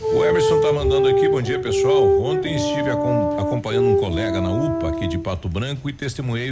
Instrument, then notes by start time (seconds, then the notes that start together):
horn
0.00 A4
0.80 G4
1.44 F#4
1.65 G4
2.24 F#4
2.44 D4
3.69 G4
4.05 E4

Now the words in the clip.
O Emerson tá mandando aqui, bom dia pessoal. Ontem estive acom- acompanhando um colega na UPA aqui de Pato Branco e testemunhei